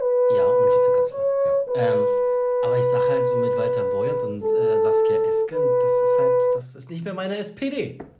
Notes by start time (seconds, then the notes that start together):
0.00 B4
1.10 C#5
1.67 B4
4.41 A4
5.51 B4